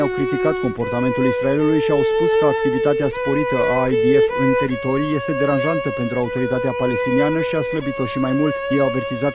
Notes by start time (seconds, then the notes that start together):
0.00 F#4
0.80 B4
1.58 A4
3.11 B4
3.90 A4
4.29 B4
4.69 C#5
6.23 B4
7.80 C#5